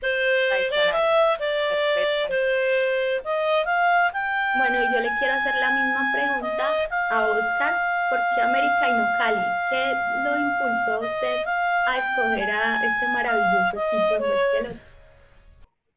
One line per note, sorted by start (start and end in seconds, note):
0.02 0.71 C5
0.71 0.92 D5
0.92 1.38 E5
1.39 2.29 D5
2.29 3.20 C5
3.24 3.65 D#5
3.65 4.11 F5
4.12 5.03 G5
5.03 6.41 G#5
6.41 6.87 D#5
6.90 10.99 F5
10.99 11.45 D#5
11.45 11.91 F5
11.92 12.38 G5
12.38 13.26 G#5
13.26 13.72 F5
13.74 14.19 D#5
14.19 14.64 C#5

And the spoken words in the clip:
Tradicional, perfecto. Bueno, y yo le quiero hacer la misma pregunta a Oscar, ¿por qué América y no Cali? ¿Qué lo impulsó a usted a escoger a este maravilloso equipo en vez que el otro?